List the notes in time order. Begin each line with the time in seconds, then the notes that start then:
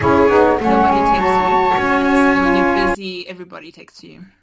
0.00 C#4 E4 G#4 C#5
0.29 B3 D#4
0.60 A3 C#4 C#5 F#5
0.90 G#3 G#5
1.16 F#3 F#4 A5
1.77 C#4 G#5
2.40 F4